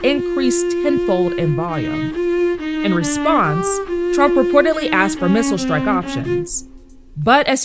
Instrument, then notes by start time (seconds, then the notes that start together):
viola
0.00 F4
1.68 D#4
2.15 F4
2.58 D#4
3.00 D4
3.43 G4
3.87 F4
4.72 D#4
5.18 C#4
5.56 C4
6.02 C#4
6.25 F4